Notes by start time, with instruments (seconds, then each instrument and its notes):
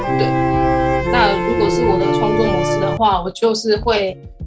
0.00 tuba C3, flute G4, violin C5
0.07 viola E4
1.01 tuba F3, viola F4, flute A4
1.54 tuba E3
1.99 tuba D3, violin D5